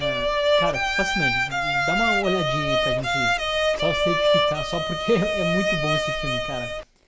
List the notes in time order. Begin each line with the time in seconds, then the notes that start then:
0.00 D5
0.73 G5
1.51 F5
2.23 D#5
3.03 F5
3.38 D#5
3.78 D5
4.54 D#5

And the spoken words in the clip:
Ah, cara, que fascinante. Dá uma olhadinha aí pra gente só certificar, só porque é, é muito bom esse filme, cara.